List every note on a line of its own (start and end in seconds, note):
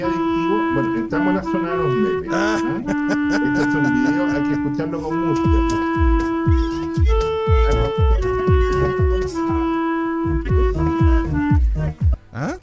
0.00 1.09 E4
1.09 1.37 D4
1.42 1.66 E4
1.66 2.23 F#4
2.23 2.79 E4
2.83 5.06 D4
5.06 7.04 E4
7.05 8.18 A4
8.18 9.30 F#4
9.30 10.43 E4
10.45 10.73 F#4
10.74 11.28 E4
11.28 11.57 D4